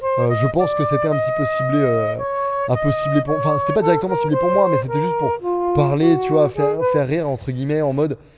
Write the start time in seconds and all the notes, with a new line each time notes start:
0.00 C5
0.27 D#5
0.57 D5
1.09 D#5
2.16 C#5
2.73 D#5
3.24 C#5
3.77 A4
4.06 A#4
4.30 C5
4.87 A#4
5.39 F4
5.96 F#4
6.53 G#4
6.76 B4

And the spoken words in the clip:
je pense que c'était un petit peu ciblé ciblé pour enfin c'était pas directement ciblé pour moi mais c'était juste pour parler tu vois faire, faire rire entre guillemets en mode